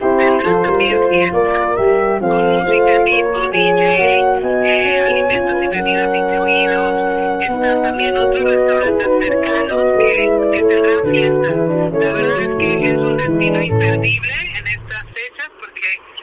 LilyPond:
<<
  \new Staff \with { instrumentName = "flute" } { \time 4/4 \tempo 4 = 136 c''2. d''4 | e''4 f''2 cis''4 | gis''4 fis''4 gis''2~ | gis''4 fis''2.~ |
fis''2. dis''4 | b'4 cis''4 dis''4 e''8 d''8 | cis''4 b'2 cis''4~ | cis''4 b'2 a'4 | }
  \new Staff \with { instrumentName = "horn" } { \time 4/4 g'4 a'8 ais'8 c''4 ais'4~ | ais'4 a'4 c''4 ais'4 | cis''2 dis''4 cis''4~ | cis''8 b'16 cis''16 ais'2.~ |
ais'4 b'4 cis''4 b'4~ | b'4. ais'8 b'2 | a'2 gis'8 fis'8 e'4 | fis'2 e'8 d'8 cis'4 | }
  \new Staff \with { instrumentName = "horn" } { \time 4/4 e'4 f'2. | g'4 c'4 f'4. fis'8 | gis'4 fis'2. | f'4 cis'2.~ |
cis'4 dis'4 fis'2 | gis'8 fis'8 e'4 fis'4 e'4~ | e'4 fis'4 e'8 d'8 cis'8 b8 | a2 gis4 e4 | }
  \new Staff \with { instrumentName = "tuba" } { \time 4/4 c'4 f8 g8 a8 f8 ais4 | g4 f4 a4 ais4 | f4 ais4 b4 cis'8 b8 | cis'4 fis2.~ |
fis4 b4. ais8 b4 | e'8 dis'8 cis'4 b8 a8 gis4 | a4 d4 e4 a8 gis8 | fis8 e8 d4 e4 a,4 | }
>>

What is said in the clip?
tendrá también fiestas con música en vivo, DJ, eh, alimentos y bebidas incluidos. Están también otros restaurantes cercanos que, que tendrán fiesta. La verdad es que es un destino imperdible en estas fechas porque